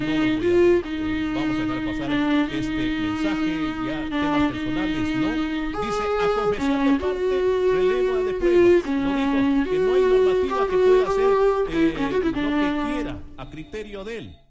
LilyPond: \new Staff \with { instrumentName = "viola" } { \time 4/4 \tempo 4 = 146 dis'4 f'4 dis'2~ | dis'4 d'4 dis'2~ | dis'2 d'4 dis'4~ | dis'2 gis'2 |
cis'4 fis'2.~ | fis'8 f'4 cis'2 fis'8~ | fis'4. g'8 fis'4 g'4~ | g'8 e'8 cis'8 fis'16 e'16 d'2 | }